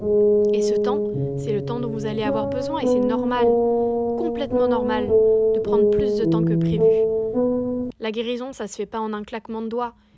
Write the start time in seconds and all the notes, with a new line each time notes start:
0.00 G#3
1.13 C#3
2.24 C#4
2.81 B3
3.36 A#3
4.50 B3
5.07 A3
5.65 G#3
6.21 E3
6.77 A3
7.33 B3